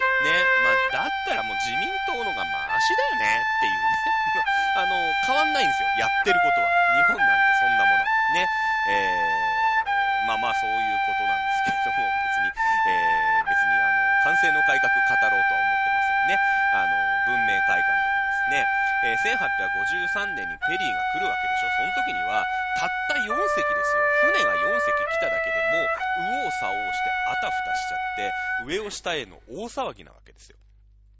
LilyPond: \new Staff \with { instrumentName = "trumpet" } { \time 4/4 \tempo 4 = 67 c''4 g''2 a''4~ | a''4 g''2 f''4 | g''4 a''2 g''4~ | g''2 a''4 g''4~ |
g''1~ | g''2. fis''4~ | fis''2 d''2 | e''4 fis''2. | }